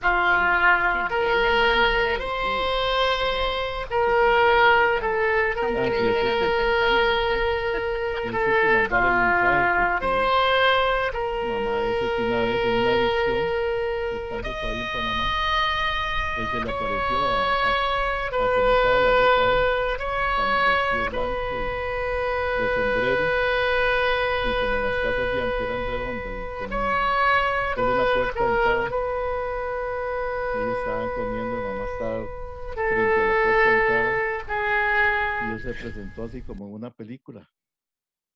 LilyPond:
\new Staff \with { instrumentName = "oboe" } { \time 4/4 \tempo 4 = 54 f'4 ais'4 c''4. ais'8~ | ais'8 a'8 ais'2~ ais'8 a'8 | f'4 c''4 ais'2~ | ais'4 dis''2 cis''4~ |
cis''8 b'4. cis''4 b'4~ | b'1 | cis''4 b'8 ais'8 b'2~ | b'4. a'4. gis'4 | }